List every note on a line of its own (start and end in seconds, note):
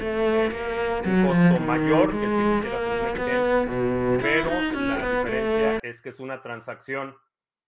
0.00 0.51 A3
0.51 1.03 A#3
1.04 1.29 F#3
1.29 1.56 F3
1.56 2.09 D#3
2.11 2.63 G#3
2.63 3.15 A#3
3.17 3.67 B3
3.67 4.20 B2
4.21 4.47 E4
4.48 4.73 D#4
4.73 5.00 C#4
5.00 5.26 B3
5.27 5.80 A3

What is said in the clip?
eh, un costo mayor que si lo hicieras en un exchange, pero la diferencia es que es una transacción